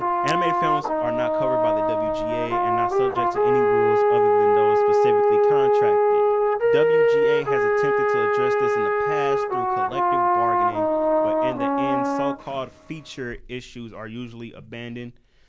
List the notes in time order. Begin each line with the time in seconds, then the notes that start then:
0.00 F4
0.87 D#4
2.50 F4
2.90 G4
3.15 F4
3.34 G#4
6.59 A#4
7.45 G#4
9.49 F#4
9.91 F4
10.73 D#4
11.55 C#4